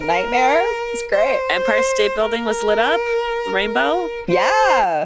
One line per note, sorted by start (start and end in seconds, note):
0.00 1.10 A#4
1.12 2.19 C5
2.19 4.25 A#4
4.28 4.83 C5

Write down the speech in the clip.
nightmare. It's great. Empire State Building was lit up, rainbow. Yeah.